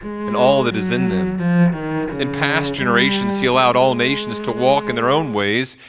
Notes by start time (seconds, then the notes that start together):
0.02 G#3
0.70 F#3
1.38 F3
1.73 D#3
2.11 C#3
2.77 G3
3.51 G#3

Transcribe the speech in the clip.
and all that is in them. In past generations, he allowed all nations to walk in their own ways,